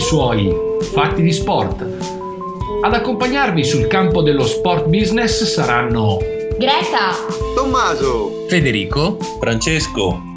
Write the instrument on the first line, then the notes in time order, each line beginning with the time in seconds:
tuba
0.00 B3
0.43 A3
0.90 G3
1.78 F#3
2.66 G#3
3.55 A3